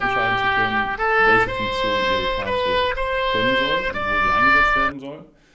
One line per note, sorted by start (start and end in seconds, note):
0.00 0.97 G4
0.97 1.47 A4
1.47 2.45 C5
2.45 2.94 B4
2.96 3.93 C5
3.93 4.91 D5